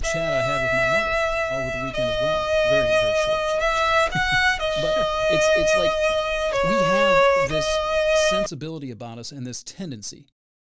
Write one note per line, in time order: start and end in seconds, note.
0.03 1.93 E5
1.93 3.60 D#5
3.60 4.08 E5
4.11 4.59 F#5
4.59 6.52 D#5
6.52 7.49 C#5
7.50 8.46 D#5